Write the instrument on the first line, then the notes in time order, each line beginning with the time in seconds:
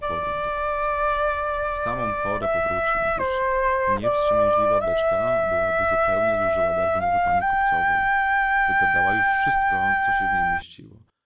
flute
0.01 D5
2.41 E5
3.18 C5
4.02 D5
4.80 E5
7.00 F5
7.40 G5